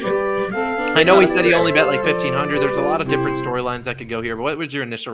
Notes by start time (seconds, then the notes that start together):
0.00 G3 G4 B4 D5
0.51 A3 C4 A4 F5
0.77 B3 D4
1.02 C4 E4 G4 E5
1.27 B3 D5
1.52 A3 A4 C5 E5
1.76 G3 F5
2.03 F3 D5
2.50 G3 G4 B4
2.74 F4
3.03 C3 E4 G4 C5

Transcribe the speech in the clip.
I know he said he only bet like fifteen hundred. There's a lot of different storylines that could go here, but what was your initial